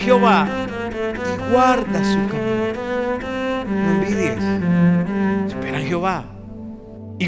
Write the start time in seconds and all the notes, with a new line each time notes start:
0.00 G3
0.47 C4
0.68 A#3
0.92 A3
1.16 B3
1.39 C4
1.86 G3
2.29 A3
2.74 B3
3.21 C4
3.66 G3
4.13 A3
4.37 G3
4.60 F3
5.05 G3
5.49 C3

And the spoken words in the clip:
Jehová y guarda su camino. No envidies. Espera en Jehová y